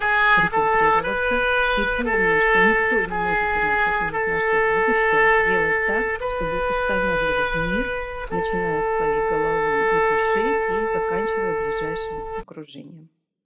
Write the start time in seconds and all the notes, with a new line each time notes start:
0.00 G#4
0.52 A4
1.03 B4
2.04 A4
3.10 G#4
4.12 A4
6.20 B4
8.29 A4